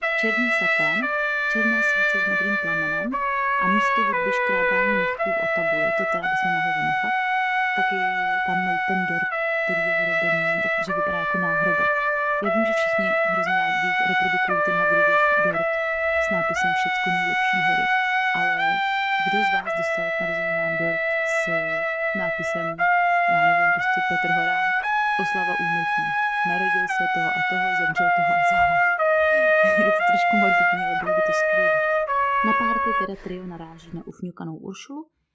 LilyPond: \new Staff \with { instrumentName = "trumpet" } { \time 4/4 \tempo 4 = 58 e''4 d''2 cis''4 | b'4 e''4 fis''2~ | fis''4 e''4. d''4. | e''4 fis''4 d''4 e''4 |
fis''2 g''4 e''4~ | e''2 f''4 fis''4 | gis''2 fis''4 f''4 | dis''4 f''8. fis''16 dis''4 cis''4 | }